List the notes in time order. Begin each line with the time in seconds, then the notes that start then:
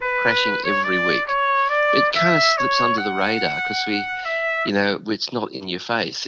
0.00 B4
0.64 C#5
0.84 D5
1.27 C#5
1.69 D5
2.15 E5
2.57 C#5
2.97 F#5
4.24 E5